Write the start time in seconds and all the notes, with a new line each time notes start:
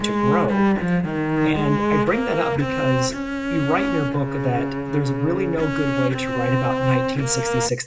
0.00 G#3
0.49 G3
0.81 F3
1.04 D#3
1.55 G#3
2.07 A#3
2.59 C4
3.12 C#4
4.15 C#3
5.60 C#4
6.13 C4
7.19 A#3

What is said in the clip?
to grow and I bring that up because you write in your book that there's really no good way to write about 1966